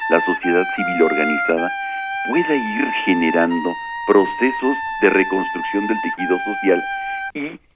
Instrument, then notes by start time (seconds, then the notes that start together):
trumpet
0.00 A5
0.42 G5
0.77 F5
1.56 G5
2.33 A5
3.50 A#5
4.62 A5
6.17 G5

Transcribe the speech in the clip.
la sociedad civil organizada, pueda ir generando procesos de reconstrucción del tejido social y